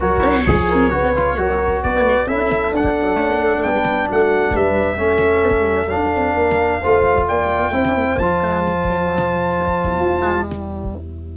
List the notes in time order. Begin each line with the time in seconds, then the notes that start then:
0.00 F#3 F#4 A#4 C#5
0.46 F3 G#4
0.68 A#4
0.90 C#3 F#4 B4
1.16 F4
1.36 F#3 F#4 A#4
1.82 B3 B4 D5
2.27 C#4 E4 A4 E5
2.70 D4 F#5
3.15 C#4
3.62 B3 B4 G5
4.08 A3 F#4 F#5
4.52 G3 B4 E5
4.96 A3 C#4 A4
5.88 D4 F5
6.15 C4
6.33 A#3 A#4
6.79 A3 F4 C5
7.27 A#3 D5 G5
7.72 C4 E4 C5
8.18 F3 F4 A5
9.98 F4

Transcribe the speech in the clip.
私としては、まあ、ネットフリックスだと「水曜どうでしょう」とか大泉洋さんが出てる「水曜どうでしょう」とか結構好きで、まあ、昔から見てます。あの